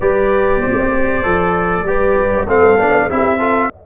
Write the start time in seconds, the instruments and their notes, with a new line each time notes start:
0.00 tuba G3, trombone G4, horn B4, trumpet D5
0.61 tuba C4, horn C5
1.23 tuba F3, trombone A4
1.83 tuba G3, trombone G4, horn B4
2.46 tuba A3, trombone C4, horn A4, trumpet F5
2.76 tuba B3, trombone D4
3.10 tuba C4, trombone E4, horn G4, trumpet E5
3.38 trombone F4, horn A4